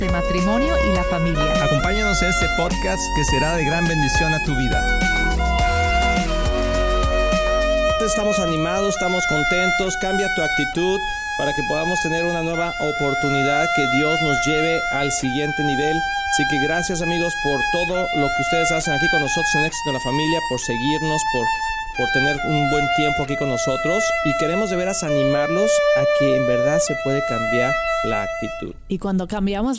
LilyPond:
\new Staff \with { instrumentName = "violin" } { \time 4/4 \tempo 4 = 67 cis''4. dis''8 f''4 ais''4 | gis''4 fis''4 f''4 dis''4~ | dis''2 f''4 fis''4 | gis''2 f''2~ |
f''4 g''2 gis''4 | f''4 g''8 gis''8 ais''4 a''4~ | a''8 g''8 f''4 e''2 | d''2 e''2 | }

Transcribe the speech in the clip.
de matrimonio y la familia. Acompáñanos en este podcast que será de gran bendición a tu vida. Estamos animados, estamos contentos, cambia tu actitud para que podamos tener una nueva oportunidad que Dios nos lleve al siguiente nivel. Así que gracias amigos por todo lo que ustedes hacen aquí con nosotros en Éxito en la Familia, por seguirnos, por por tener un buen tiempo aquí con nosotros y queremos de veras animarlos a que en verdad se puede cambiar la actitud. Y cuando cambiamos